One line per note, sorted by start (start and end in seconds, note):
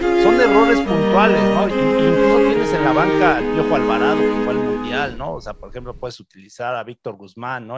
0.00 0.85 C#4
0.00 0.42 F4
0.00 0.85 G#4
0.00 0.86 F5
0.42 0.84 C#4
0.84 1.69 G3
0.84 1.69 A#3
0.84 1.68 A#4
0.84 1.69 D#5
1.68 2.54 G#3
1.68 2.14 C4
1.68 2.95 G#4
1.68 2.52 C5
2.14 2.55 C#4
2.52 3.37 D#3
2.52 3.39 D#4
2.52 3.37 A#4
2.95 3.35 G4
3.35 5.06 G#3
3.35 5.09 B3
3.35 5.04 D#4
3.35 5.06 G#4